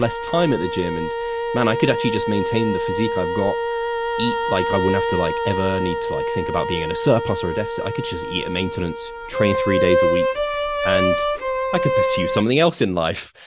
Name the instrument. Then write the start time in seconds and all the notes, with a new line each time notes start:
violin
0.00 A#4
9.32 C5
10.34 D5
11.40 C5